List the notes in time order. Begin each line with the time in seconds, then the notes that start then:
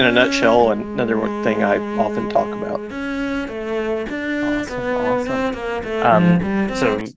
0.00 C#4
0.61 G#3
2.90 C#4
3.48 A3
4.09 D4
4.68 B3
5.26 C4
5.53 A#3
5.84 A3
6.11 F3
6.42 G3
6.69 C4